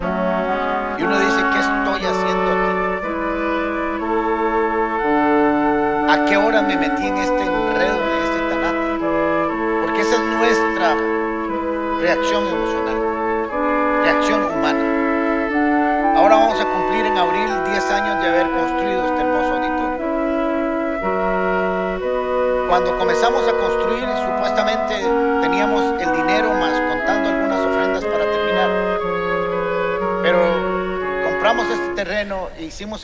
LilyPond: <<
  \new Staff \with { instrumentName = "flute" } { \time 4/4 \tempo 4 = 60 fis'4 cis''4 d''2 | cis''4 fis''2. | e''4 d''8 cis''2 b'8~ | b'8 cis''4 d''4 e''4 fis''8 |
g''8 a''4 g''4 fis''4. | e''2 dis''2 | e''4 fis''2 e''4 | dis''4 cis''2. | }
  \new Staff \with { instrumentName = "oboe" } { \time 4/4 cis'4 fis'4 a'4 b'4 | a'2. b'4~ | b'4 gis'8 a'2 b'8~ | b'4 a'8 gis'4 a'4.~ |
a'8 b'2.~ b'8~ | b'4 ais'4 b'2~ | b'4 ais'4 fis'8 gis'4 ais'8 | c''4 cis''8 b'8 ais'4 gis'4 | }
  \new Staff \with { instrumentName = "clarinet" } { \time 4/4 a8 b8 cis'4 fis'4 e'4~ | e'4 d'2. | e'1~ | e'4. d'4 e'4 d'8 |
e'8 fis'4. e'4 dis'4 | e'4 fis'2. | b4 cis'4 dis'4 e'8 fis'8 | gis'2~ gis'8 fis'4 f'8 | }
  \new Staff \with { instrumentName = "bassoon" } { \time 4/4 fis8 gis8 a8 gis8 fis4 gis4 | a4 d4 d'8 cis'8 b8 a8 | gis4 e8 a2 gis8~ | gis8 a4 b4 cis'4 d'8~ |
d'8 dis'4 e'4 b4. | cis'4 fis4 b4 ais4 | gis4 ais4 b4 cis'4 | gis8 fis8 f4 fis4 cis4 | }
>>